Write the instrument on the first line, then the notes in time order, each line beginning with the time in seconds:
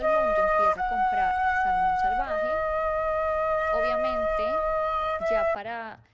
flute
0.00 D#5
0.76 F#5
2.26 D#5
5.20 E5